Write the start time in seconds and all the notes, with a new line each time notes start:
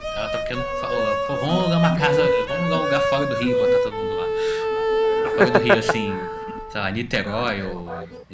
0.00 D#5
0.53 C#5
1.48 D#5
1.99 B4
2.47 C#5
3.45 B4
3.90 A4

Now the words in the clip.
Ela tava querendo. Falou, pô, vamos alugar uma casa, vamos alugar um lugar fora do Rio e botar todo mundo lá. Fora do Rio, assim, sei lá, Niterói ou.